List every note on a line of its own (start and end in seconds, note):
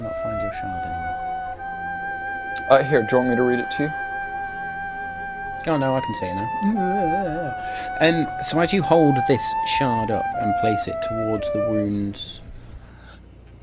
0.00 0.51 E5
0.51 1.55 F#5
1.57 5.68 G5
5.68 6.20 A#5
6.20 6.71 A5
6.74 7.23 G5
7.23 8.78 F#5
8.79 9.31 G5
9.31 10.08 A5
10.08 10.33 G5
10.33 10.84 F5
10.86 11.38 E5
11.38 11.89 D5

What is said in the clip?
not find your shard anymore? Uh, here, do you want me to read it to you? Oh no, I can see it now. And so as you hold this shard up and place it towards the wounds,